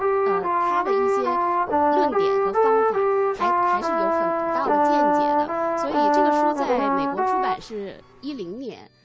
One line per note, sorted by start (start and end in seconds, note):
0.00 0.42 G4
0.43 0.85 F4
0.85 1.25 G4
1.25 1.67 F4
1.70 2.11 D4
2.11 2.54 G4
2.54 2.94 A4
2.94 3.36 G4
3.39 3.81 F4
3.81 4.66 E4
4.67 5.47 D4
5.47 5.89 E4
5.93 6.55 D4
6.55 6.66 C#4
6.67 6.76 B3
6.76 7.17 C#4
7.17 7.59 F#4